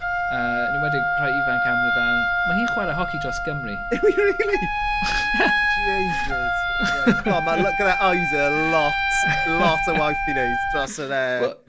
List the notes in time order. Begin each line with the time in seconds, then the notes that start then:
0.00 F5
4.52 G#5
6.30 F5
7.24 G5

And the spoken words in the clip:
uh, yn ymwedig rhai ifanc amryddawn, mae hi'n chwarae hoci dros Gymru. Yw i really? Jesus. Right. God, mae gyda Isa e lot, lot o waith i wneud dros y, e, well,